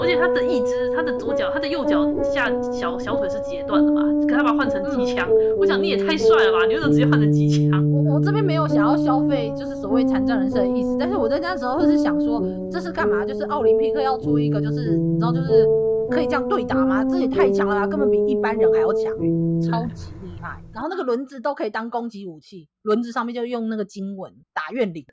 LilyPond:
\new Staff \with { instrumentName = "tuba" } { \time 4/4 \tempo 4 = 97 b2 cis'4 d'8 cis'8 | b4 cis'4 d'4. cis'8 | b8 a8 g4 a4 d4~ | d2 d'4 cis'4 |
c'4 b4 cis'4 d'4 | fis4 gis4 a4 d4 | e4 a4 b4 c'4 | g4 gis4 a4 e4 | }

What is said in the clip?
而且她的一只，她的左脚，她的右脚下小小腿是截断的嘛，可她把它换成机枪。嗯、我想你也太帅了吧！你为什么直接换成机枪？我我这边没有想要消费，就是所谓残障人士的意思。但是我在那时候是想说，这是干嘛？就是奥林匹克要出一个，就是你知道，就是可以这样对打吗？这也太强了吧，根本比一般人还要强诶、欸超级厉害，然后那个轮子都可以当攻击武器，轮子上面就用那个经文打怨灵。